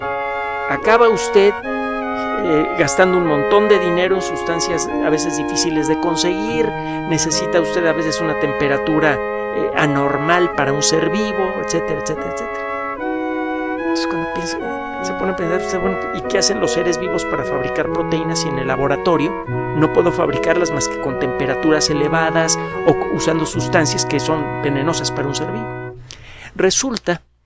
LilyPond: <<
  \new Staff \with { instrumentName = "trumpet" } { \time 4/4 \tempo 4 = 74 f''4 fis''4 gis''8 fis''8 f''4 | dis''4 cis''4 gis''4 g''4~ | g''4 dis''2. | e''4 dis''2 e''4 |
fis''4 gis''4 fis''4 e''4 | dis''4 e''8 dis''8 cis''2 | b'4 e''4 dis''4 cis''4~ | cis''4 b'2. | }
  \new Staff \with { instrumentName = "flute" } { \time 4/4 cis''2 dis''4. cis''8 | c''4 gis'4 ais'2~ | ais'4 c''2. | cis''4 c''2 cis''4 |
b'2 cis''2 | b'2. ais'4 | fis'4 b'2. | ais'4 fis'2. | }
  \new Staff \with { instrumentName = "saxophone" } { \time 4/4 gis'4 ais'4 gis'2~ | gis'4 f'2 dis'4~ | dis'2 gis'2~ | gis'1 |
fis'4 e'4 cis'4 fis'4~ | fis'4 e'8 fis'8 gis'4 fis'8 e'8 | dis'4 e'4 fis'4 gis'4 | fis'8 e'8 dis'2. | }
  \new Staff \with { instrumentName = "tuba" } { \time 4/4 cis'4 ais4 c'4 cis'4 | gis4 cis'4 d'4 dis'4 | dis4 gis2. | cis'4 gis2 cis'4 |
dis'4 e'4 ais8 fis8 gis8 ais8 | b8 ais8 gis8 fis8 e4 fis4 | b,4 gis4 fis4 e4 | fis4 b,2. | }
>>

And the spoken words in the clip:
acaba usted eh, gastando un montón de dinero en sustancias a veces difíciles de conseguir, necesita usted a veces una temperatura eh, anormal para un ser vivo, etcétera, etcétera, etcétera. Entonces, cuando piensa, se pone a pensar usted, bueno, ¿y qué hacen los seres vivos para fabricar proteínas y en el laboratorio no puedo fabricarlas más que con temperaturas elevadas o usando sustancias que son venenosas para un ser vivo? Resulta